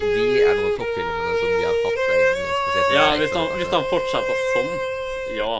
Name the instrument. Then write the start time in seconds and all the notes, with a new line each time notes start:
violin
0.00 G#4
0.79 A#4
1.96 C5
2.34 C#5
3.12 C5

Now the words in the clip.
de er noen av toppfilmene som de har hatt, egentlig. Spesielt Ja, hvis han, hvis han fortsetter sånn, ja.